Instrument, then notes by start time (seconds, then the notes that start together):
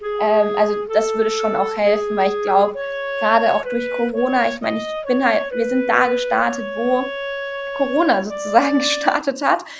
clarinet
0.00 G#4
0.87 A4
1.82 G#4
2.74 C#5
3.64 B4
4.12 C#5
4.61 D#5
5.04 C#5
5.50 B4
6.41 C#5
8.28 D5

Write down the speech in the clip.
ähm, also das würde schon auch helfen, weil ich glaube, gerade auch durch Corona, ich meine, ich bin halt, wir sind da gestartet, wo Corona sozusagen gestartet hat.